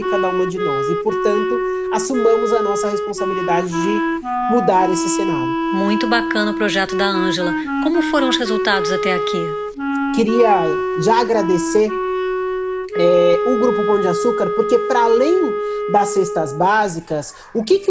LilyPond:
\new Staff \with { instrumentName = "clarinet" } { \time 4/4 \tempo 4 = 114 fis'4 gis'4 fis'2 | gis'2 fis'4 e'4 | b4 e'2.~ | e'4 fis'8 e'8 dis'8 cis'8 dis'8 e'8 |
fis'8 gis'2 cis'4 fis'8~ | fis'4. e'4 fis'4.~ | fis'8 gis'2.~ gis'8~ | gis'1 | }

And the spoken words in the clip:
e cada uma de nós. E, portanto, assumamos a nossa responsabilidade de mudar esse cenário. Muito bacana o projeto da Ângela. Como foram os resultados até aqui? Queria já agradecer é, o Grupo Pão de Açúcar, porque para além das cestas básicas, o que, que